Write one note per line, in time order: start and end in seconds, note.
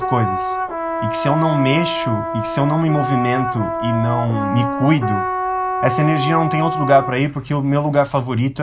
0.00 0.69 F#4
0.69 2.86 E4
2.87 3.56 F#4
3.56 4.28 E4
4.29 5.00 C#4
5.00 7.17 F#4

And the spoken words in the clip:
coisas. E que se eu não mexo, e que se eu não me movimento e não me cuido, essa energia não tem outro lugar para ir, porque o meu lugar favorito